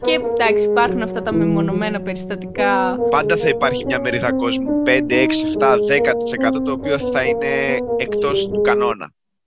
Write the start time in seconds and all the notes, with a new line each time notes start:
0.02 B3
0.22 A#3
0.43 G#3
0.86 F#3
1.31 E3
1.69 F#3
2.56 B3
2.97 A#3
3.19 G#3
3.39 A#3
3.60 B3
3.85 C#4
4.26 C4
4.66 D4
5.10 D#4
5.54 G#3
5.96 A#3
6.36 C4
6.82 C#4
7.00 B3
7.24 A#3
7.66 B3
7.87 A#3
8.06 G#3
8.28 G3
8.51 G#3